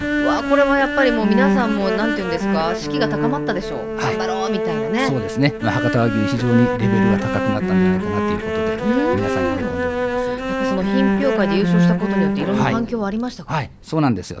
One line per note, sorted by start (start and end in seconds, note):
0.00 0.39 D4
0.39 0.79 C#4
0.81 1.20 D4
1.20 1.60 G3
1.61 1.81 C#4
1.81 2.00 A3
2.00 2.19 D4
2.19 2.39 A#3
2.39 2.59 G3
2.61 2.81 A3
2.81 3.60 D3
3.60 5.60 A3
5.60 5.98 D4
5.98 6.38 C#4
6.39 6.79 B3
6.80 7.19 G3
7.19 7.59 C4
7.60 8.00 F#3
8.00 8.40 G#3
8.40 8.78 A3
8.78 9.18 B3
9.18 9.58 C4
9.60 10.39 B3
10.39 10.79 C4
10.81 11.21 G3
11.21 11.40 A3
11.40 11.60 G3
11.61 11.98 F3
11.98 12.38 G3
12.45 12.85 C3